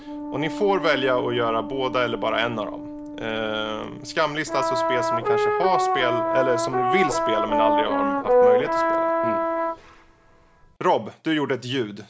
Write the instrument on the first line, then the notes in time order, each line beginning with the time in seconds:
trombone
0.00 D4
4.47 E4
5.24 G#4
5.62 F#4
6.00 E4
6.72 F#4
7.11 E4
7.48 D4
7.86 C#4
8.26 B3
8.64 E4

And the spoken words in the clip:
Och ni får välja att göra båda eller bara en av dem. Eh, skamlista, alltså spel som ni kanske har spel, eller som ni vill spela men aldrig har haft möjlighet att spela. Rob, du gjorde ett ljud.